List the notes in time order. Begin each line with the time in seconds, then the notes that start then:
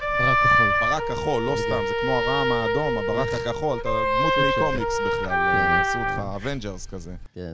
0.00 D5
0.97 A#4
3.84 C5
4.79 A#4
5.29 G4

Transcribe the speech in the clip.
ברק כחול. ברק כחול, לא סתם, זה כמו הרעם האדום, הברק הכחול, אתה דמות סוג של מקומיקס בכלל, אה, כן, עשו אותך כן. אבנג'רס כזה. כן,